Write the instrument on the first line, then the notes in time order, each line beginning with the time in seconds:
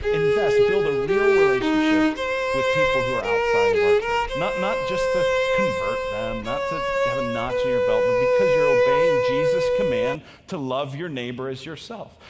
violin
0.02 G#4
1.07 G4
1.61 D#4
2.16 C5
3.23 A#4
3.74 G#4
4.00 A#4
4.28 C5
6.45 C#5
7.49 B4